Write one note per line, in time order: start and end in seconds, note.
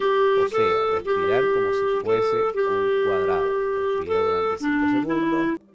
0.00 0.51 G4
0.51 1.01 A4
1.05 2.05 G4
2.05 2.54 A4
2.54 4.07 G4
4.07 4.57 A4
4.60 5.06 D4
5.06 5.57 E4